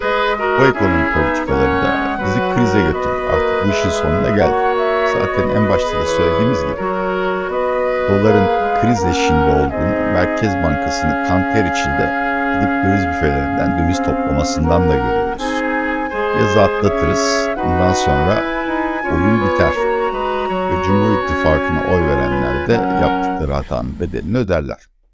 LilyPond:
<<
  \new Staff \with { instrumentName = "flute" } { \time 4/4 \tempo 4 = 82 dis''4 e''4 fis''2 | dis''4 e''4 fis''8 e''8 dis''4~ | dis''16 cis''2 dis''4 f''8.~ | f''16 fis''4 dis''4 f''4.~ f''16~ |
f''1 | fis''4 gis''2 e''4 | fis''4 gis''2 ais''4~ | ais''4 gis''2 fis''4 | }
  \new Staff \with { instrumentName = "oboe" } { \time 4/4 b'8 ais'8 gis'4 cis''4 b'8 ais'8 | b'2 cis''4. b'8~ | b'4~ b'16 ais'4 b'4.~ b'16~ | b'16 ais'4 gis'2~ gis'8.~ |
gis'1 | ais'4 gis'4 c''4 cis''4 | b'2 cis''4. b'8 | cis''2~ cis''8 b'8 ais'4 | }
  \new Staff \with { instrumentName = "clarinet" } { \time 4/4 gis'8 fis'8 e'8 dis'8 cis'4 fis'4~ | fis'4 gis'4 fis'2 | gis'4~ gis'16 fis'2 gis'8.~ | gis'16 cis'4 dis'4 cis'4.~ cis'16~ |
cis'1~ | cis'4 dis'4 gis'2 | fis'4 e'4 f'4 fis'4~ | fis'2 f'4 cis'4 | }
  \new Staff \with { instrumentName = "bassoon" } { \time 4/4 gis4 cis'8 b8 ais8 gis8 fis4 | b8 ais8 gis4 ais4~ ais16 b8.~ | b16 e4 fis4 b4 ais8 gis16~ | gis16 ais4 c'4 cis'4.~ cis'16~ |
cis'16 cis2~ cis8. c'4 | ais4 c'4 gis4 cis'4 | dis'4 e'8 dis'8 cis'8 b8 ais8 gis8 | fis8 b8 cis'4 cis4 fis4 | }
>>